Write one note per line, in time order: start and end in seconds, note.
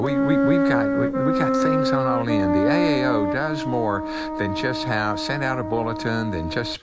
0.00 1.12 C#4
1.12 2.25 C4
2.26 3.38 D4
3.38 6.76 D#4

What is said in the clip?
we, we, we've got, we, we got things on all in. The AAO does more than just how, send out a bulletin, than just